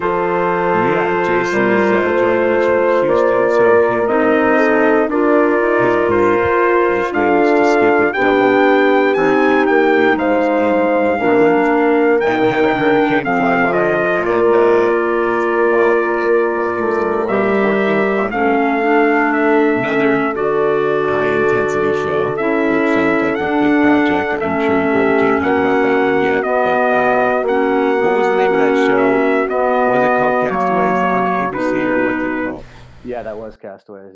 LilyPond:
<<
  \new Staff \with { instrumentName = "trumpet" } { \time 4/4 \tempo 4 = 59 c''2. d''4 | dis''4 d''4 c''4 f''4 | g''4 gis''8 g''8 f''2 | g''4 f''8 dis''8 d''2~ |
d''4 e''4 f''4 e''4 | d''2 e''4 fis''4 | e''4 fis''4 dis''4 fis''4~ | fis''8 e''8 dis''4 cis''4 b'4 | }
  \new Staff \with { instrumentName = "horn" } { \time 4/4 a'4. ais'8 c''4. ais'8~ | ais'8 a'8 ais'2 a'4 | g'2 c''4 ais'4~ | ais'4 a'4 ais'2~ |
ais'2 a'2~ | a'1~ | a'8 g'8 fis'2.~ | fis'1 | }
  \new Staff \with { instrumentName = "clarinet" } { \time 4/4 f'1 | dis'4 f'2. | d'4 dis'2 d'4 | dis'8 d'8 c'8 f'2~ f'8~ |
f'4 g'4 cis'8 d'4 cis'8 | fis'2 e'4 d'4 | cis'2 b4 cis'8 b8 | cis'4 b4 ais4 dis'4 | }
  \new Staff \with { instrumentName = "bassoon" } { \time 4/4 f4. g8 a4 ais4 | c'4 d'8 dis'8 f'4 d'4 | b4 c'8 ais8 gis4 ais4 | dis4 f4 ais2~ |
ais8 a8 g4 a2 | d2 cis'4 d'4 | a4 ais4 b4 ais4~ | ais4 b4 fis4 b,4 | }
>>